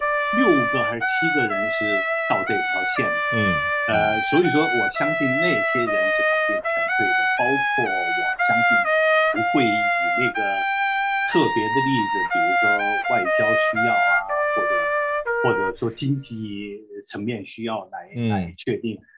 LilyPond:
\new Staff \with { instrumentName = "trumpet" } { \time 4/4 \tempo 4 = 122 d''2 fis''4 e''4~ | e''4 fis''4 d''2 | g''4 fis''4 e''2 | dis''4. e''8 fis''4 gis''4 |
fis''4 f''4 dis''4 f''4~ | f''4 g''2 ais''4~ | ais''4 f''4 g''8 f''8 dis''4 | f''4 d''2 ais'4 | }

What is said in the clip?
六个还是七个人是到这条线了。嗯，呃，所以说我相信那些人是肯定全退的，包括我相信不会以那个特别的例子，比如说外交需要啊，或者。或者说经济层面需要来来确定，